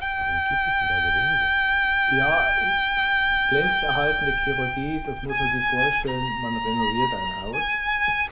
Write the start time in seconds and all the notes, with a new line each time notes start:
0.00 G5
5.29 G#5
6.06 A#5
7.52 G#5